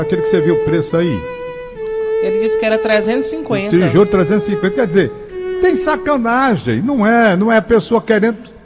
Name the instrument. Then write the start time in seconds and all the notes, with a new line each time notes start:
viola
0.00 A4
0.89 B4
1.74 A4
3.51 G#4
5.29 F#4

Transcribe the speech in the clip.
Aquele que você viu o preço aí? Ele disse que era 350. Tijolo 350. Quer dizer, tem sacanagem. Não é, não é a pessoa querendo.